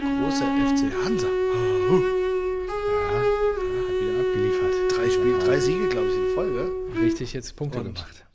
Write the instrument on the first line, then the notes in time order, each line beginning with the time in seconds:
viola
0.00 C#4
0.92 F#4
2.68 G#4
3.56 F#4
6.94 E4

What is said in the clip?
große FC Hansa. Ja, ja, hat wieder abgeliefert. Drei Spiele, drei Siege, glaube ich, in Folge. Richtig jetzt Punkte Und gemacht.